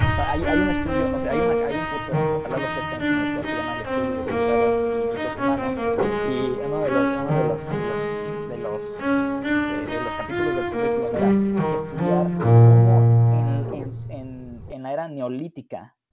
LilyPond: \new Staff \with { instrumentName = "double bass" } { \time 4/4 \tempo 4 = 140 dis'4 d'4 c'4 ais4 | dis'4 dis4 dis'4 d'4 | dis'4 c'4 ais2 | dis'8 cis'8 c'8 ais8 gis2 |
cis'4 dis4 gis2~ | gis4 cis'4 d'4 dis'4 | f'4 ais4 g4 dis4 | f4 ais,2. | }